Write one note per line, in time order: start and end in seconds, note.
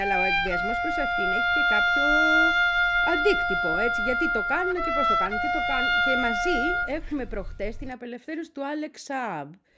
0.00 0.50 G5
0.50 4.75 F5
4.76 5.29 E5
5.30 6.89 F5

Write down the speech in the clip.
Αλλά ο εκβιασμός προς αυτήν έχει και κάποιο αντίκτυπο. Έτσι, γιατί το κάνουν και πώς το κάνουν. Και, το κάνουν. και μαζί έχουμε προχτές την απελευθέρωση του Άλεξ Σάμπ,